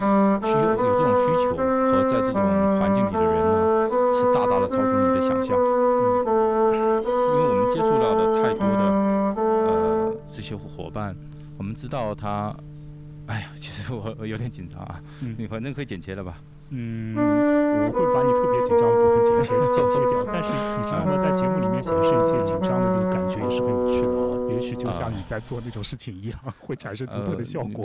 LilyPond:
\new Staff \with { instrumentName = "bassoon" } { \time 4/4 \tempo 4 = 77 g8 a8 b4 c'4 g4 | a4 b4 c'4 b4 | a4 b4 a4 g4 | a4 d2.~ |
d1~ | d2 d'4 b4 | ais4 b4 gis4 fis4 | e4 fis4 b,2 | }